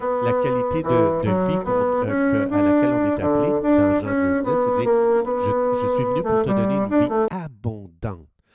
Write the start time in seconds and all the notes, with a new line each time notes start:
0.00 B3
0.83 E3
1.25 F#3
1.64 B3
2.07 C#4
2.50 D4
3.20 D3
3.61 D4
4.04 C#4
4.43 B3
4.84 A#3
5.24 B3
6.23 A3
6.47 G3
6.89 D4
7.08 A3